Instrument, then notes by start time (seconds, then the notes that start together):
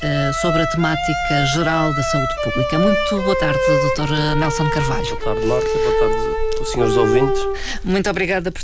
violin
0.00 E5
0.78 F5
1.59 E5
2.36 D5
3.17 C5
3.99 A#4
5.20 A4
6.77 G4